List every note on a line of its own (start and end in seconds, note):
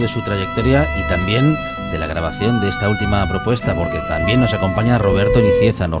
0.00 2.12 E5
2.15 3.58 F#5
3.59 5.01 E5
5.01 5.71 B4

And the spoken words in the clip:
de su trayectoria y también de la grabación de esta última propuesta, porque también nos acompaña Roberto Niciezano.